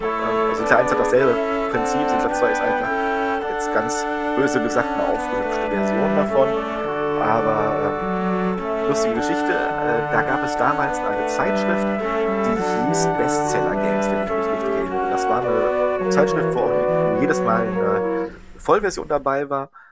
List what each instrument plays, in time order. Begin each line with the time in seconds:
0.00 cello A3, trombone E4, clarinet A4, flute C#5
0.57 cello B3, trombone D4, flute D5
0.85 clarinet G#4
1.14 cello C#4, trombone E4, clarinet A4, flute E5
1.71 cello C4, trombone D4, flute F#5
2.27 cello B3, clarinet B4, flute G5
2.81 cello C#4, trombone E4, clarinet A4
3.40 cello D4, trombone D4, flute F#5
4.72 cello C#4
5.14 cello B3, clarinet B4
5.42 cello A3
5.72 cello G3, flute E5
6.27 cello A3, trombone C#4, clarinet A4
6.55 flute D5
6.84 cello D3, trombone F#4
8.01 cello F#3
8.56 cello A3, trombone C#4, flute E5
9.14 trombone D4, cello D4, flute F#5
9.70 cello D3
10.29 cello D4
10.59 cello C#4
10.84 cello B3, clarinet B4
11.14 cello A3
11.41 cello G3, flute E5
11.99 cello A3, trombone C#4, clarinet A4
12.27 cello G3
12.55 cello F#3, trombone D4, flute F#5
12.86 cello E3, clarinet G4
13.15 cello D3, clarinet A4
13.44 clarinet F#4
13.70 cello G3, clarinet B4, flute E5
14.26 cello A3, trombone C#4, clarinet A4
14.60 clarinet G4
14.87 cello A#3, clarinet F#4, flute F#5
15.42 cello B3, trombone B3, flute D5
15.98 cello F#3, trombone A#3, flute C#5
16.29 cello E3
16.56 cello D3, trombone B3, flute D5
16.87 cello E3
17.11 cello F#3, flute C#5
17.72 trombone A#3
18.00 clarinet E4